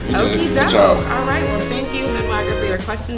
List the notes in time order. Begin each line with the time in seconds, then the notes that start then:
0.00 F#3 C4 D#4 G#4
0.90 E3 C#4 G#4 C#5
1.82 D#3 F#4 A#4 D#5
2.28 C5